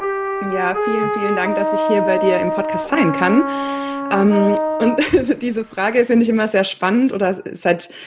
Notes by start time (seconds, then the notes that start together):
0.00 G4
0.74 G#4
1.43 D#4
2.89 C#4
4.29 D#4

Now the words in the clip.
Ja, vielen, vielen Dank, dass ich hier bei dir im Podcast sein kann. Ähm, und diese Frage finde ich immer sehr spannend oder seit